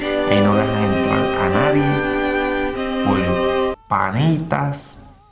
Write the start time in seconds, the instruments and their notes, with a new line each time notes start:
0.00 cello B3, viola D4, violin G4 D5
0.51 cello C4, viola C4, violin D#5
1.51 viola D4, violin D5
1.75 cello B3, violin G5
2.73 viola C4, cello C4, violin D#5
3.25 viola G4, violin C5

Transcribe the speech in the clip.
ahí no dejan entrar a nadie por panitas.